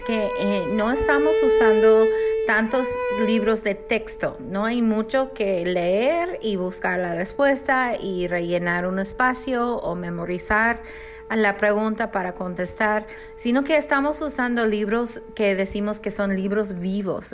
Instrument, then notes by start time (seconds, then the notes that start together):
violin
0.00 B4
0.90 A4
2.68 B4
3.57 A4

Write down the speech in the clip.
que eh, no estamos usando tantos libros de texto, no hay mucho que leer y buscar la respuesta y rellenar un espacio o memorizar a la pregunta para contestar, sino que estamos usando libros que decimos que son libros vivos,